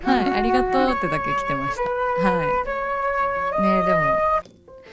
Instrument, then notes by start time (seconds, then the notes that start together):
flute
0.03 F#4
0.87 C#5
1.76 B4
2.65 C#5
3.52 D#5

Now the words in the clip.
はい ありがとうってだけ来てました。はい。ねでも